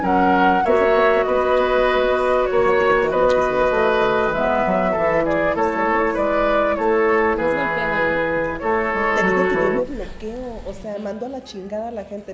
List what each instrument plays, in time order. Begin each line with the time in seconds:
0.00 bassoon F#3, clarinet C#4, oboe A#4, flute F#5
0.64 bassoon A#3, clarinet F#4, oboe C#5, flute E5
1.23 bassoon B3, oboe B4, flute D#5
2.45 bassoon A#3, flute C#5, oboe C#5
3.10 bassoon B3, oboe B4, flute D#5
3.70 bassoon A3
4.33 bassoon G#3, clarinet B3, flute E5
4.66 bassoon F#3
4.92 bassoon E3, clarinet E4, oboe A4
5.25 oboe G#4, flute D5
5.55 bassoon A3, oboe A4, flute C#5
6.13 bassoon G#3, oboe B4, flute D5
6.75 bassoon A3, oboe A4, flute C#5
7.36 bassoon E3, oboe G#4, flute B4
8.58 bassoon A3, oboe A4, flute C#5
8.93 bassoon G#3
9.21 bassoon F#3, clarinet F#4
9.52 bassoon E3